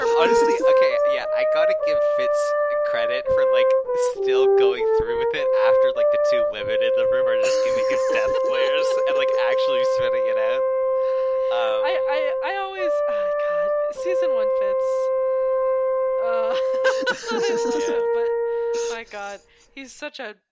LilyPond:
\new Staff \with { instrumentName = "horn" } { \time 4/4 \tempo 4 = 101 ais'4 c''8 d''8 dis''4 d''4~ | d''4. c''4 b'8 g'4 | a'8 ais'8 c''4 d''4 c''4~ | c''1~ |
c''1~ | c''4. d''2 c''8~ | c''1~ | c''4 ais'2. | }